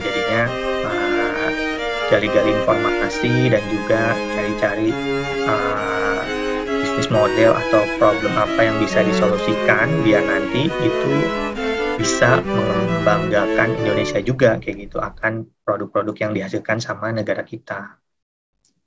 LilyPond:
<<
  \new Staff \with { instrumentName = "violin" } { \time 4/4 \tempo 4 = 135 f''4 dis''4 f''4 g''4 | f''4 dis''4 f''4 g''4 | gis''2. f''4~ | f''4 fis''2 e''4 |
ais''4 gis''4 fis''4 e''4 | dis''8 e''16 fis''16 dis''4 cis''2 | dis''4 e''4 f''4 e''4 | d''4 e''4 cis''4 d''4 | }
  \new Staff \with { instrumentName = "violin" } { \time 4/4 d''4 c''4. ais'4 dis''8 | d''4 c''4 ais'2 | c''2. gis'4~ | gis'4 ais'4 gis'2 |
b'2 cis''8 dis''4 cis''8~ | cis''4 c''4 gis'4. ais'8 | b'2 a'4 g'8 a'8 | b'2 a'2 | }
  \new Staff \with { instrumentName = "viola" } { \time 4/4 ais'4 g'4 f'4 dis'8 ais'8~ | ais'8 gis'8 g'4 f'4 dis'4~ | dis'2. cis'4~ | cis'2 dis'4 cis'4 |
fis'4 e'4. dis'8 e'8 gis'8 | a'4 gis'8 fis'8 e'2 | fis'4 e'8 d'8 c'8 d'8 e'8 f'8 | g'4. fis'8 e'4 fis'4 | }
  \new Staff \with { instrumentName = "cello" } { \time 4/4 ais4 c'4 d'4 dis'4 | ais4 c'4 d'4 dis'4 | gis2. cis4 | cis'8 b8 ais4 c'4 cis'4 |
dis'4 e'4 ais8 c'8 cis'4 | fis4 gis4 cis4 cis'4 | b8 a8 gis4 a8 b8 c'4 | g8 fis8 e4 a4 d4 | }
>>